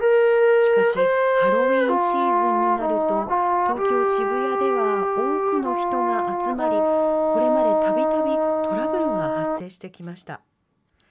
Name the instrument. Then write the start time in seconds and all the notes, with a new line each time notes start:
trombone
0.00 A#4
0.95 C5
1.88 F4
2.80 D#4
3.29 F4
3.76 G4
5.64 F4
6.57 D#4